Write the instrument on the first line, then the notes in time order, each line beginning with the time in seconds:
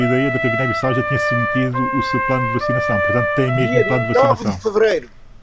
trumpet
0.00 E5
0.82 D5
1.74 C5
2.60 D5
3.47 E5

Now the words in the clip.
ideia de que a Guiné-Bissau já tinha submetido o seu plano de vacinação, portanto tem mesmo Dia plano de vacinação. 9 de fevereiro.